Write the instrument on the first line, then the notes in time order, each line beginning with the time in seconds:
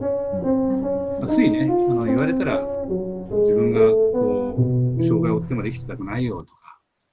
tuba
0.00 C#4
0.43 C4
0.82 C#4
1.27 D#4
1.68 F4
2.05 C4
2.50 C#4
2.88 F#3
3.31 G#3
3.74 A3
4.13 B3
4.56 B2
4.96 E3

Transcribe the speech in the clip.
うんまあ、ついね、あの言われたら、自分がこう、障害を負ってまで生きてたくないよとか、